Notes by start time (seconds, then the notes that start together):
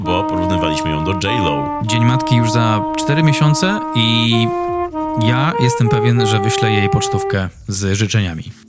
0.02 D#4
1.22 D4
1.83 D#4
4.27 F4
4.89 D#4
5.50 A#4
5.81 G#4
6.12 G4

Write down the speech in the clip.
Bo porównywaliśmy ją do J-Lo. Dzień Matki już za 4 miesiące i ja jestem pewien, że wyślę jej pocztówkę z życzeniami.